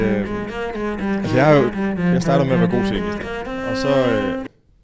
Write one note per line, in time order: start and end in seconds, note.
0.00 0.23 G3
0.25 0.49 G#3
0.49 0.73 A#3
0.73 0.98 G#3
1.00 1.24 G3
1.24 1.48 D#3
1.48 1.73 G#3
1.73 1.96 G3
1.96 2.21 F3
2.23 2.48 E3
2.50 2.70 F3
2.70 2.94 G3
2.96 3.21 G#3
3.21 3.45 A#3
3.45 4.44 C4